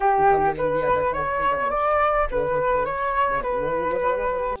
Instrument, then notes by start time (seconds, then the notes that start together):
flute
0.00 G4
0.57 B4
1.13 C#5
1.70 D5
2.30 B4
2.85 C#5
3.42 B4